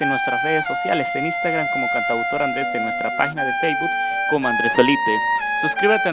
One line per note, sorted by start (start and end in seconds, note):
0.00 0.65 G5
0.65 3.35 F5
3.36 4.37 G5
4.41 4.74 G#5
4.74 5.40 A#5
5.40 5.74 G#5
5.75 6.09 G5